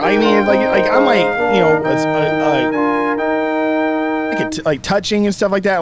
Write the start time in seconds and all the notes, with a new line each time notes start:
0.00 D#4 G4 A#4 G5
0.23 D4 F4
0.44 C4 D#4 C5
0.71 A#3
0.90 G#3 F5
1.36 A#3 D4 A#4
1.80 D#3 D#4 G5
2.27 D#4
2.71 D4 F4 G#5
3.17 D#4 G5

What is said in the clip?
I mean, if, like, like I'm like, you know, it's uh, like, I could t- like touching and stuff like that.